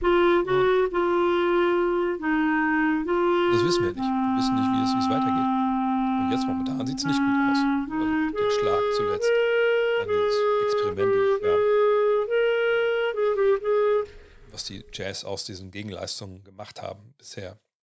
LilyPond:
\new Staff \with { instrumentName = "clarinet" } { \time 4/4 \tempo 4 = 137 f'4 fis'4 f'2~ | f'4 dis'2 f'4~ | f'4 c'2.~ | c'1 |
cis'2 dis'4 gis'4~ | gis'4 ais'2 gis'4~ | gis'4 g'4 gis'2 | ais'2 gis'8 g'8 gis'4 | }